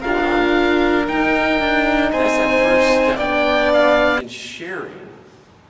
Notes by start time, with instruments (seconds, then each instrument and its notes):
0.00 cello D4, horn F4, violin A#4, oboe F5
1.05 horn D#4, cello D#4, oboe G5
1.59 cello D4
2.12 cello C4, violin C5, oboe G#5
3.16 cello B3, horn D4, violin D5, oboe G5
3.73 oboe F5